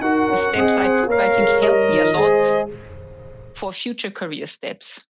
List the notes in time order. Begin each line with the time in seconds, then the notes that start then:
0.00 D#4 F#4 A#4 F#5
0.28 C#4
0.55 C4 G#4 D#5
0.82 C5
1.06 A#3 A#4 C#5 F5
1.39 G#3
1.61 G3 D#5
1.89 D#3
2.15 G#3 G#4 C5